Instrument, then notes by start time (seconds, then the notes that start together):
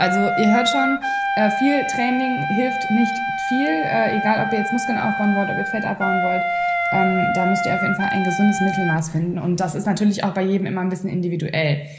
trumpet
0.00 F5
1.01 G5
6.00 F5
7.99 G5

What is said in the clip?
Also ihr hört schon, äh, viel Training hilft nicht viel, äh, egal ob ihr jetzt Muskeln aufbauen wollt, ob ihr Fett abbauen wollt. Ähm, da müsst ihr auf jeden Fall ein gesundes Mittelmaß finden. Und das ist natürlich auch bei jedem immer ein bisschen individuell.